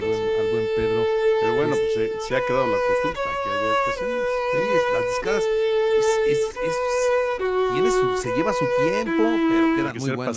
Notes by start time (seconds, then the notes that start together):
0.00 A4
2.29 B4
3.15 C#5
3.96 B4
5.24 A4
6.55 B4
7.39 F#4
8.24 B4
9.06 E4